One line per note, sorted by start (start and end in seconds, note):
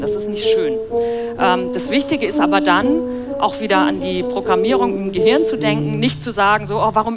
0.00 0.42 G#3
0.42 0.88 A3
0.90 1.37 A#3
1.38 1.85 B3
1.85 2.32 C#4
2.32 2.79 D4
2.80 3.26 B3
3.26 3.71 C#4
3.71 3.95 D4
3.99 4.20 C#4
4.20 4.43 B3
4.44 4.68 A3
4.68 5.15 G3
5.16 5.57 A3
5.57 6.04 D3